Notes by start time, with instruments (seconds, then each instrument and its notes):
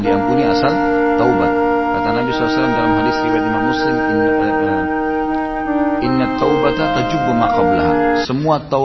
0.00 bassoon A#3, clarinet D4, oboe A#4, flute F5
2.25 clarinet D#4, bassoon D#4, flute G5
3.77 bassoon D#3
5.26 bassoon D#4
5.65 bassoon D4
6.02 bassoon C4, oboe C5
6.39 bassoon A#3
6.75 bassoon G#3, flute F5
7.50 bassoon A#3, clarinet D4, oboe A#4
7.90 oboe G#4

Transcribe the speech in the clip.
diampuni asal taubat. Kata Nabi SAW dalam hadis riwayat Imam Muslim, in, uh, uh, Inna taubata tajubbu ma qablaha. Semua